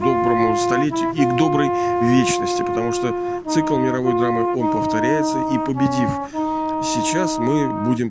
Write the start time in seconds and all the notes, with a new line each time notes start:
0.00 F4
0.87 E4
1.13 F4
3.42 D#4
4.00 F4
4.56 D#4
5.71 C#4
6.29 D#4